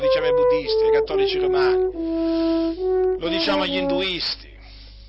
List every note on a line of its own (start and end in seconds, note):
0.00 0.19 C5
0.19 0.62 B4
0.64 1.07 A4
1.10 1.28 G4
1.28 1.93 F#4
1.94 2.76 E4
2.76 3.19 F#4
3.24 3.45 E4
3.45 3.65 D4
3.65 4.08 C#4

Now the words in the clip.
diciamo ai buddisti, ai cattolici romani lo diciamo agli induisti,